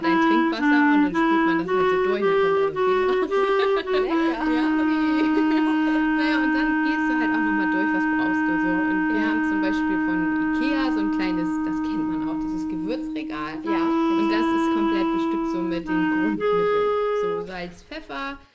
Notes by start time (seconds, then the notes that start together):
0.01 E4
0.58 D4
1.11 E4
1.64 F#4
2.18 G4
2.72 F#4
3.28 G4
3.83 F#4
4.07 E4
4.35 D#4
13.63 E4
15.83 D#4
16.37 G#4